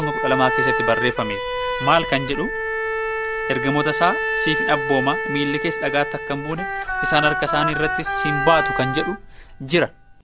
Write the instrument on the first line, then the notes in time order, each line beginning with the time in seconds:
oboe
0.00 A4
1.15 B4
2.33 A4
6.55 G4
6.86 F#4
7.45 E4
7.72 F#4
8.04 G4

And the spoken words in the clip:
hanga kudha lamaa keessatti barreeffameera. Maal kan jedhu. ergamoota isaa siif hin abbooma. Miilli keessa dhagaatti akka hin buune isaan harka isaanii irratti siin baatu kan jedhu jira.